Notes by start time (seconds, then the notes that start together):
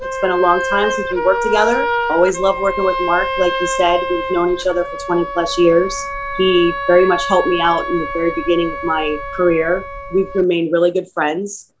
0.00 C5
1.15 A#4
2.33 C5
4.68 C#5